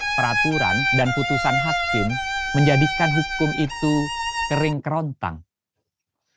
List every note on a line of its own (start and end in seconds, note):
0.00 0.51 G#5
0.51 1.04 G5
1.05 2.09 F5
2.09 3.67 G5
3.69 4.73 A#5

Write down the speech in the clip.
peraturan dan putusan hakim menjadikan hukum itu kering kerontang.